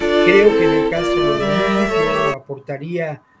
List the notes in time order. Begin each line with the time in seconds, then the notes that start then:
0.00 D4 F4 A4 D5
0.44 C4 E4 A4
0.93 A#3 F4 D5
1.19 A3
1.39 G3 A#4 E5
1.87 A3 A4 C#5
2.13 G4